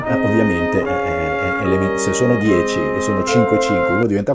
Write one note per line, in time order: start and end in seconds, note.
0.00 0.80 D#4
0.00 1.65 G#4
0.00 0.85 D#5
0.06 0.83 C4
0.83 1.63 C#4
0.83 2.44 C#4
0.83 1.64 F5
1.64 2.44 G3
1.64 2.45 A#4
1.64 3.24 D#5
2.45 3.26 G#3
2.45 4.03 C4
2.45 3.24 G#4
3.24 4.03 A3
3.24 4.03 C5
3.24 4.03 F5